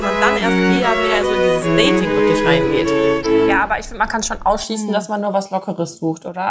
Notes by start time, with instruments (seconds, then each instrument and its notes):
0.00 cello G#3, viola G#4, violin B4 E5
0.38 cello F#3, viola C#4, violin A#4 F#5
0.81 cello A#3, viola F#4, violin C#5 E5
1.21 cello B3, violin B4 D#5
1.61 cello E3, viola E4, violin G#4 C#5
1.83 cello F#3
2.03 cello G#3, viola D#4, violin B4
2.43 cello E3, viola E4
2.64 cello D3
2.83 cello C#3, violin A4 C#5
3.22 cello A2, viola C#4, violin E4 A4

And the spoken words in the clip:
man dann erst eher mehr so in dieses Dating wirklich reingeht. Ja, aber ich finde, man kann schon ausschließen, dass man nur was Lockeres sucht, oder?